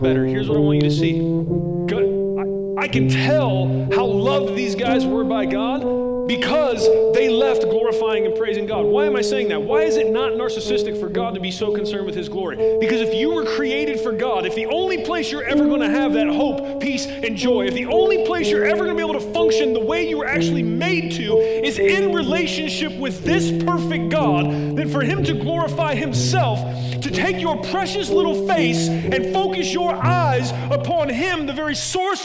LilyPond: \new Staff \with { instrumentName = "tuba" } { \time 4/4 \tempo 4 = 62 c8 d8 e8 f8 g4 c4 | g4 c'4 b4 a4~ | a4 gis4 a4 gis8 fis8 | gis4 a2. |
d'4 cis'4 b8 a8 gis4 | a4 e4 a8 g8 fis4 | e4 d4 cis4 b,4 | fis4 g8 e8 fis4 b,4 | }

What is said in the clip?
better. Here's what I want you to see God, I can tell how loved these guys were by God because they left glorifying and praising God. Why am I saying that? Why is it not narcissistic for God to be so concerned with his glory? Because if you were created for God, if the only place you're ever going to have that hope, peace, and joy, if the only place you're ever going to be able to function the way you were actually made to is in relationship with this perfect God, then for him to glorify himself, to take your precious little face and focus your eyes upon him, the very source